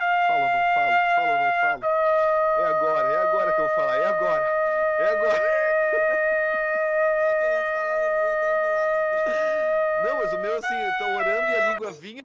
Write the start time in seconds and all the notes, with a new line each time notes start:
0.00 F5
1.82 D#5
10.62 F#5
11.19 E5